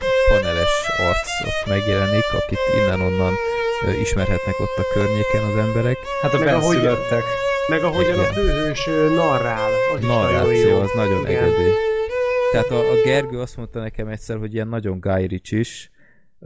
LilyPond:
\new Staff \with { instrumentName = "violin" } { \time 4/4 \tempo 4 = 144 c''4 d''4 e''4 f''8 dis''8 | d''2 c''4 ais'4~ | ais'2 c''2~ | c''2~ c''8 cis''4 dis''8~ |
dis''8 cis''2~ cis''8 c''8 cis''8 | dis''4 cis''2 c''4 | cis''4 a'4 b'4 a'4~ | a'4 b'4. a'4. | }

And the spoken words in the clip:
paneles arc ott megjelenik, akit innen-onnan ismerhetnek ott a környéken az emberek. Hát a meg benszülöttek. Meg ahogyan Igen. a főhős narrál, az Narráció, is nagyon jó. az nagyon Igen. egyedi. Tehát a, a Gergő azt mondta nekem egyszer, hogy ilyen nagyon Guy Ritchie is.